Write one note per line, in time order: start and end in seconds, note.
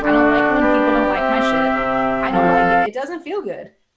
0.00 0.57 D3
0.00 1.16 D4
0.00 0.59 F#4
0.00 1.15 D5
0.59 1.15 B3
0.59 2.31 G4
1.15 1.73 C4
1.15 2.86 C4
1.15 2.29 E5
1.73 2.30 C3
2.31 2.86 F3
2.31 2.86 A4
2.31 2.86 F5